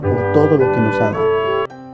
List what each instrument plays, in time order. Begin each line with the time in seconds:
0.00 tuba G2, trombone B3, horn D4, trumpet G4
0.54 tuba G3, trombone D4, horn G4, trumpet B4
0.85 horn B4
1.12 tuba A3, trombone E4, horn A4, trumpet C#5
1.43 horn G4